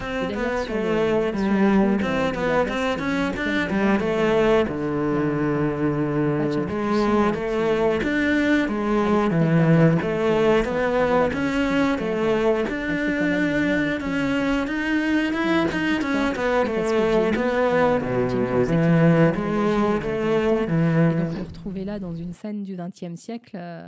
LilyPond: \new Staff \with { instrumentName = "cello" } { \time 4/4 \tempo 4 = 90 c'8 b8 a4 g4 c'8 b8 | c'8 cis'8 d'8 g8 a4 d4~ | d2 gis4 a4 | d'4 gis4 e4 a4 |
b4 cis'4 a4 d'4~ | d'4 cis'4 dis'4 e'8 dis'8 | cis'8 b8 a4 b4 b,4 | e4 gis4 a4 e4 | }